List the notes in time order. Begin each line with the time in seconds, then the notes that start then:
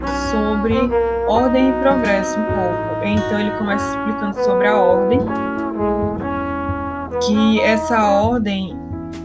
0.01 C#4
0.70 C4
0.88 A#3
1.36 D#4
3.69 C#4
4.34 B3
5.28 C#4
5.74 G#3
6.20 C#4
7.10 B3
7.33 C#4
7.55 D#4
8.04 C#4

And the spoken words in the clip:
sobre ordem e progresso um pouco. Então ele começa explicando sobre a ordem, que essa ordem